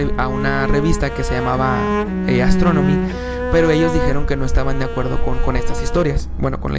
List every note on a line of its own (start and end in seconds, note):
0.00 1.02 G#3
1.02 1.54 A#3
1.55 2.06 G#3
2.06 3.09 F#3
3.11 4.13 B3
4.13 6.20 A#3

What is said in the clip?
a una revista que se llamaba eh, Astronomy, pero ellos dijeron que no estaban de acuerdo con, con estas historias, bueno, con la